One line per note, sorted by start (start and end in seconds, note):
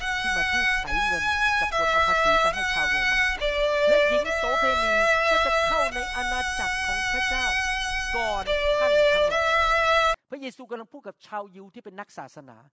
0.00 0.85 F#5
0.87 1.71 G#5
1.71 2.53 E5
2.53 3.37 F#5
3.40 4.24 D5
4.24 5.91 E5
5.91 8.45 F#5
8.46 9.30 D5
9.30 10.14 E5